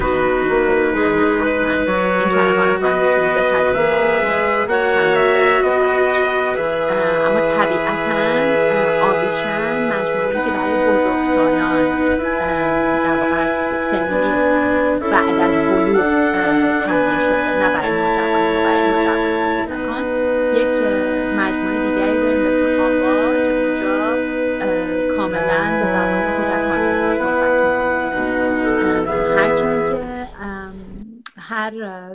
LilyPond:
<<
  \new Staff \with { instrumentName = "trumpet" } { \time 4/4 \tempo 4 = 64 b'2 cis''4 dis''4 | e''4 fis''8 e''8 dis''4 e''4~ | e''2. fis''4~ | fis''4 gis''2. |
e''4 fis''4 gis''4 a''4~ | a''4 fis''2.~ | fis''2. gis''4~ | gis''4 fis''2 e''4 | }
  \new Staff \with { instrumentName = "clarinet" } { \time 4/4 fis'4 gis'8 b'4 ais'8 b'4~ | b'4 cis''4 b'2~ | b'1~ | b'1 |
a'2 b'4 cis''4~ | cis''4 b'2.~ | b'1~ | b'2~ b'8 a'8 gis'4 | }
  \new Staff \with { instrumentName = "cello" } { \time 4/4 dis'2 fis'2 | gis'4 fis'2 gis'4~ | gis'2. dis'4~ | dis'4 e'2 d'4 |
e'4 d'2 e'4~ | e'4 dis'2.~ | dis'2. e'4~ | e'2 dis'4 b4 | }
  \new Staff \with { instrumentName = "bassoon" } { \time 4/4 b8 ais8 gis4 fis4 b4 | ais8 gis8 ais4 b4 e4~ | e2. b4~ | b4 e'2 b4 |
cis'4 d'4 b4 a4~ | a4 b2.~ | b2. e8 fis8 | gis8 a8 b4 b,4 e4 | }
>>